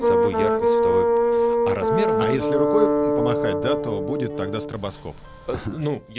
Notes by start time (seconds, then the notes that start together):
0.00 A#3
0.31 A3
0.59 A#3
1.79 A3
2.37 D3